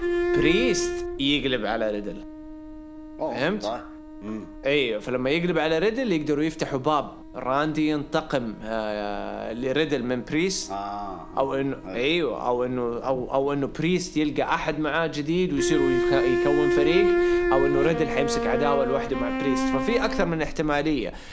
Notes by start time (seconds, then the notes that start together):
0.00 F4
1.16 D#4
15.57 F4
17.91 A#3
19.12 C4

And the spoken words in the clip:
بريست يقلب على ريدل. فهمت؟ مم. أيوه فلما يقلب على ريدل يقدروا يفتحوا باب. راندي ينتقم آه لريدل من بريست. آه أو إنه أيوة. أيوه أو إنه أو أو إنه بريست يلقى أحد معاه جديد ويصيروا يك- يكون فريق أو إنه ريدل حيمسك عداوة لوحده مع بريست. ففي أكثر من احتمالية.